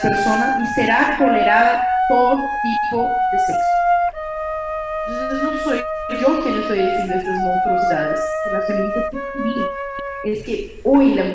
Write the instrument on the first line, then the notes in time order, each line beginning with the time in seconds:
flute
0.00 G5
0.57 G#5
1.18 F5
1.75 F#5
2.35 G#5
2.96 F#5
3.52 F5
4.12 D#5
6.76 F5
7.06 F#5
7.24 G#5
7.37 F#5
7.66 F5
7.94 D#5
9.12 C#5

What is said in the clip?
personas y será tolerada todo tipo de sexo. Entonces no soy yo quien estoy diciendo estas monstruosidades, son las feministas que escribieron. Es que hoy la